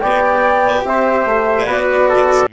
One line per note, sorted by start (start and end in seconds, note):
0.00 0.84 B3
0.00 1.67 G4
0.00 0.83 D5
0.00 0.82 G5
0.84 1.25 C4
0.84 1.66 C5
0.84 1.67 E5
1.25 1.65 A3
1.65 2.47 B3
1.65 2.47 F#4
1.65 2.07 B4
1.65 2.47 D5
2.08 2.47 A4